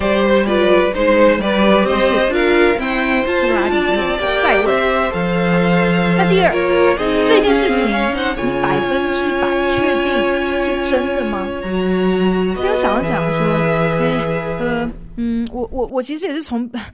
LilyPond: <<
  \new Staff \with { instrumentName = "violin" } { \time 4/4 \tempo 4 = 129 d''8 c''8 d''4 c''4 d''4 | dis''4 f''4 g''4 a''4~ | a''4 g''4 e''4 f''4~ | f''2 cis''4 dis''4 |
f''4. fis''8 gis''2~ | gis''1~ | gis''4 ais''2 dis''4 | e''1 | }
  \new Staff \with { instrumentName = "violin" } { \time 4/4 c''4 b'4 c''4 b'4 | c''4 ais'4 c''2 | d''2 c''2~ | c''2 ais'4 gis'4~ |
gis'4 cis''8 c''8 cis''2~ | cis''1~ | cis''2. b'4~ | b'1 | }
  \new Staff \with { instrumentName = "viola" } { \time 4/4 g'4 f'4 dis'4 g'4~ | g'4 f'4 c'4 f'4~ | f'4 g'2 a'4~ | a'2 f'4 dis'4 |
cis'8 c'8 cis'8 dis'8 f'2~ | f'1~ | f'4 fis'2. | gis'1 | }
  \new Staff \with { instrumentName = "cello" } { \time 4/4 g2 gis4 g4 | c'4 d'4 e'4 f'8 e'8 | d'8 c'8 ais4 c'4 f4~ | f2 ais4 c'4 |
cis'2 cis4 cis'4~ | cis'1~ | cis'4 fis2 b4 | e1 | }
>>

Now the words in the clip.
：“诶，嗯，不是。”苏格拉底点点头，再问：“好，那第二，这件事情你百分之百确定是真的吗？”朋友想了想，说：“诶，呃，嗯，我我我其实也是从